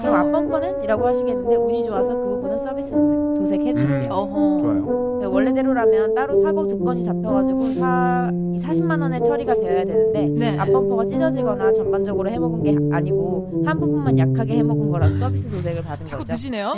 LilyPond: \new Staff \with { instrumentName = "tuba" } { \time 4/4 \tempo 4 = 124 d'4 cis'4 b4 ais4 | b4 cis'4 d'2 | cis'4 d'4 b4 c'4 | a4 g4 f4 c'4 |
f2 e4 ais8 a8 | g8 a8 d4 g4 c'8 b8 | a8 g8 fis8 e8 d4 g8 fis8 | e8 d8 c4 d4 g,4 | }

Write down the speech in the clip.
그럼 앞범퍼는? 이라고 하시겠는데 운이 좋아서 그 부분은 서비스 도색, 도색해 주셨대요. 음. 어허. 좋아요. 네, 원래대로라면 따로 사고 두 건이 잡혀가지고 사, 이 40만 원에 처리가 되어야 되는데 네. 앞범퍼가 찢어지거나 전반적으로 해먹은 게 아니고 한 부분만 약하게 해먹은 거라서 서비스 도색을 받은 자꾸 거죠. 드시네요.